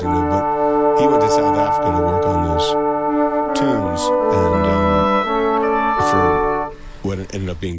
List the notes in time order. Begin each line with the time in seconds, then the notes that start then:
0.00 D3 D4 A4 F#5
3.06 D4
3.46 C#4
3.81 B3 B4
4.19 A3
4.50 G3 E5
5.23 A3 C#4 A4
5.61 D5
5.96 D3 F#4